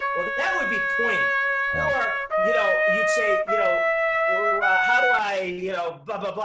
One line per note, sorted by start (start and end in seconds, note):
0.00 2.29 C#5
2.30 3.46 D#5
3.47 4.61 E5
4.61 5.19 F#5